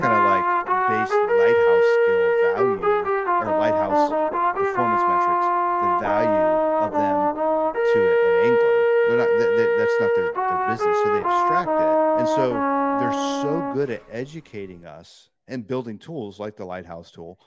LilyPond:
\new Staff \with { instrumentName = "trombone" } { \time 4/4 \tempo 4 = 139 f'4. fis'4 gis'8 ais'4~ | ais'2 g'8 gis'8 g'8 f'8 | dis'4 d'8 dis'8 f'8 g'8 f'4~ | f'2 dis'2 |
d'4 dis'4 ais'2~ | ais'1 | fis'4 gis'4 f'4 dis'4~ | dis'4 cis'2. | }